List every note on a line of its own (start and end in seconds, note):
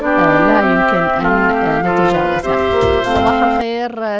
0.00 0.61 B3
0.00 0.61 D4
0.00 1.22 G4
0.00 0.60 D5
0.60 1.82 C4
0.60 1.21 C4
0.60 1.21 E5
1.21 1.81 A3
1.21 1.53 F4
1.21 2.43 F5
1.53 1.83 G4
1.82 2.43 F3
1.82 2.42 F4
1.82 2.12 A4
2.12 2.42 B4
2.42 2.71 C4
2.42 3.03 G4
2.42 3.61 C5
2.42 3.04 E5
2.71 3.02 A#3
3.04 3.61 A3
3.04 3.61 C4
3.04 3.61 F5